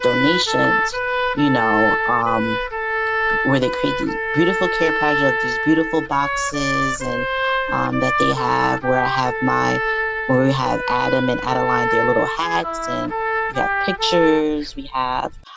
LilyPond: \new Staff \with { instrumentName = "oboe" } { \time 4/4 \tempo 4 = 133 b'4 a'4 b'4 a'4~ | a'4 b'4 a'2 | b'4 a'2.~ | a'4. cis''4 d''4 c''8~ |
c''4. d''4 a'4 g'8~ | g'8 a'2. b'8~ | b'4. a'2 gis'8 | e'4 a'4 g'4 a'4 | }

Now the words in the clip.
donations, you know, um, where they create these beautiful care packages of these beautiful boxes and um, that they have where I have my where we have Adam and Adeline their little hats and we have pictures, we have